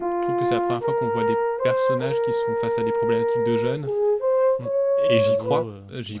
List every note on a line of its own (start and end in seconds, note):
0.00 0.80 F4
0.80 1.59 A#4
1.59 1.99 C5
2.00 3.81 A#4
3.83 4.20 G#4
4.20 4.60 C5
4.62 5.43 C#5
5.44 5.64 B4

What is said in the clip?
trouve que c'est la première fois qu'on voit des personnages qui sont face à des problématiques de jeunes. Mm. Et j'y crois, euh, j'y ouais.